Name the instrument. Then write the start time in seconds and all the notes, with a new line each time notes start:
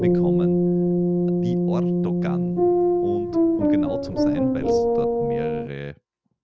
tuba
0.00 F3
2.56 F4
3.33 E4
3.60 D4
3.83 C#4
4.15 D4
4.35 C4
4.63 A#3